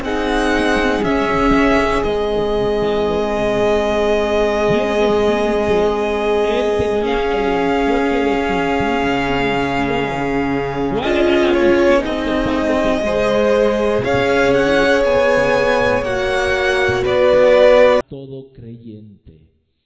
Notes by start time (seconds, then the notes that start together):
0.00 C4 D#4 G#4 F#5
1.02 C#4 E5
2.03 G#3 C4 D#5
7.01 C#4 F5
9.03 C#3
11.02 C#4 F4 D#5
11.53 C#5
11.99 D#4
12.05 C4 D#5
13.01 G#3 C5
13.07 G#4
14.03 C#4 C#5 F5
14.53 F#5
15.04 B3 G#5
16.02 A#3 F#4 F#5
17.04 B3 B4 D5